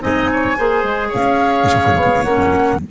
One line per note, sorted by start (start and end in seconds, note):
0.00 0.56 C4
0.00 0.56 D#4
0.00 0.30 D#5
0.00 1.13 G#5
0.32 0.57 C#5
0.57 0.83 A#3
0.57 2.24 G#4
0.57 1.08 C5
0.83 1.11 G#3
1.08 1.95 C#4
1.08 2.75 C#5
1.08 2.23 F5
1.95 2.23 B3
2.23 2.79 A#3
2.23 2.79 C#4
2.23 2.78 F#5